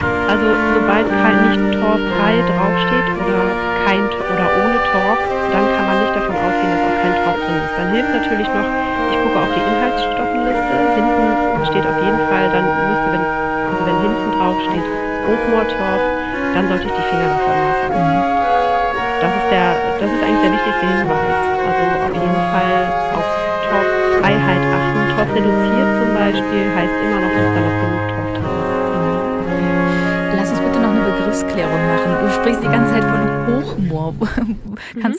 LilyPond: <<
  \new Staff \with { instrumentName = "flute" } { \time 4/4 \tempo 4 = 57 ais'2 c''4 d''4~ | d''4 dis''4 f''4 g''4~ | g''4 f''2 g''4~ | g''4 ais''4 gis''2 |
fis''4 f''4 fis''4 gis''4 | fis''4 f''4 dis''4 cis''4 | dis''4 c''2 gis'4 | cis''8 dis''2~ dis''8 cis''4 | }
  \new Staff \with { instrumentName = "oboe" } { \time 4/4 f'4 g'8 ais'4 a'8 ais'4 | d''4 c''4 ais'2 | c''2 ais'2~ | ais'2 b'2 |
ais'8 c''8 cis''2 c''4 | ais'8 c''8 cis''4 c''4 gis'4 | ais'4 gis'2 dis'4 | gis'4 ais'4 gis'8 fis'8 f'4 | }
  \new Staff \with { instrumentName = "cello" } { \time 4/4 d'2 f'2 | g'2 f'4 dis'4~ | dis'2 d'4 dis'4~ | dis'2.~ dis'8 f'8 |
fis'4 gis'4 ais'4 dis'8 f'8 | fis'4 gis'4. fis'8 f'4 | dis'2. c'4 | cis'2 c'4 gis4 | }
  \new Staff \with { instrumentName = "double bass" } { \time 4/4 ais8 a8 g4 f4 ais4 | b4 c'4 d'4 dis'8 d'8 | c'8 ais8 gis4 ais4 dis4~ | dis4 fis4 gis8 ais8 b8 cis'8 |
dis'4 cis'8 b8 ais4 gis4 | dis4 f8 fis8 gis4 cis4 | g4 gis4 gis,4 fis4 | f4 fis4 gis4 cis4 | }
>>